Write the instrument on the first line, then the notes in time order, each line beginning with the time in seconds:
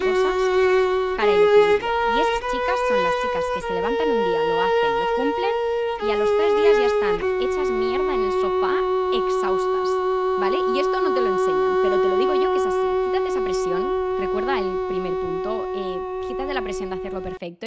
violin
0.00 F#4
1.19 G#4
1.81 A#4
2.41 B4
3.61 A#4
5.99 G#4
7.21 F#4